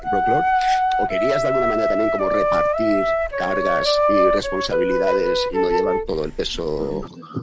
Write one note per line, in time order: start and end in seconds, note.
0.00 1.08 F#5
1.08 2.18 E5
2.18 2.73 D5
2.73 3.28 E5
3.31 3.85 C#5
3.85 4.40 D5
4.42 4.69 C#5
4.69 5.52 B4
5.53 6.08 A4